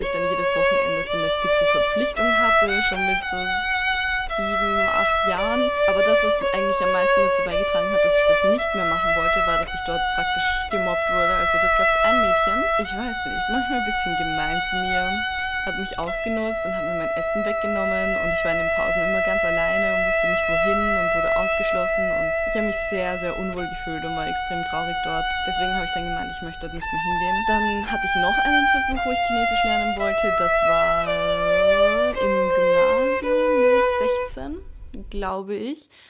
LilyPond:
\new Staff \with { instrumentName = "violin" } { \time 4/4 \tempo 4 = 56 cis''4 d''4 e''8 fis''16 g''16 fis''4 | e''4 d''4 cis''4 d''4 | e''4 fis''4 e''2 | fis''2. e''4~ |
e''1~ | e''2 fis''2~ | fis''4 a''4 g''4 f''4 | e''4 d''4 c''4 b'4 | }